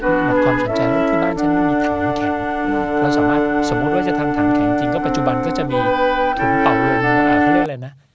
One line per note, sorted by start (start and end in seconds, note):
0.00 0.67 B3
0.00 0.67 D4
0.00 0.34 F#4
0.00 0.66 B4
0.35 0.68 G#4
0.66 1.34 C#4
0.66 1.36 E4
0.66 5.68 A4
0.66 1.33 E5
1.34 2.68 D4
1.34 6.36 D4
1.34 5.70 F#5
2.70 4.34 D3
4.34 5.00 D4
5.01 5.67 C4
5.68 6.36 B3
5.68 6.35 B4
5.68 7.01 G5
6.36 7.00 C#4
6.36 7.02 E4
6.36 7.66 A4
7.00 7.66 D4
7.00 7.66 F#5